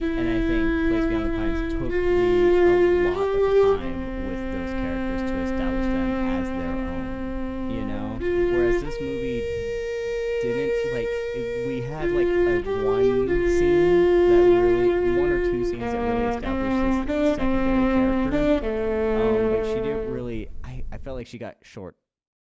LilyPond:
\new Staff \with { instrumentName = "viola" } { \time 4/4 \tempo 4 = 95 e'2. f'4~ | f'4 g'4 c'2~ | c'1~ | c'4 f'4 ais'2~ |
ais'2. f'4 | g'4 f'2.~ | f'4 ais4 c'4 d'8 c'8~ | c'4 d'8 a2~ a8 | }